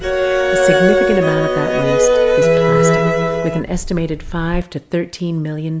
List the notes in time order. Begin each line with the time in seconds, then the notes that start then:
0.00 A#3 F#4 C#5 F#5
1.21 B3 D#5
1.79 G#4 B4
2.11 A4
2.38 E3 G#4 E5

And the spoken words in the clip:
A significant amount of that waste is plastic, with an estimated 5 to 13 million